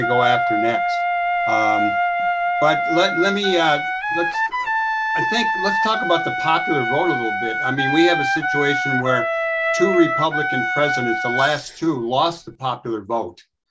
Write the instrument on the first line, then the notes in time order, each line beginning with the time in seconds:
trumpet
0.00 F5
3.41 F#5
4.01 G#5
4.33 A5
4.51 B5
4.65 A5
5.92 F#5
7.76 G5
8.41 F#5
9.04 E5
10.30 F#5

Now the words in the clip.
to go after next? Um, but let, let me uh, let's i think let's talk about the popular vote a little bit i mean we have a situation where two republican presidents the last two lost the popular vote